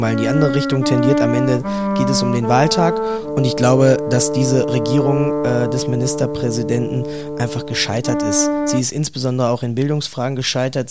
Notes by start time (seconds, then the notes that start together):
0.00 C#4
0.79 D4
1.62 G3
2.40 A3
3.20 D3
8.02 D4